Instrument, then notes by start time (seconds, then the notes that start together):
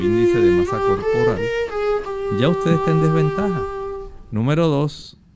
viola
0.00 F4
0.66 G4
1.01 A4
1.36 A#4
1.69 G#4
2.04 G4